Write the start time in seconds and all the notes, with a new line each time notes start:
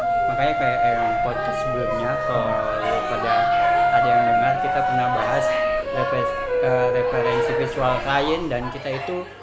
0.00 F5
1.31 D#5
3.24 F5
4.53 F#5
5.18 D#5
5.84 C#5
6.47 B4
7.11 A#4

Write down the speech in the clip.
makanya kayak yang podcast sebelumnya kalau pada ada yang dengar kita pernah bahas refer- eh, referensi visual klien dan kita itu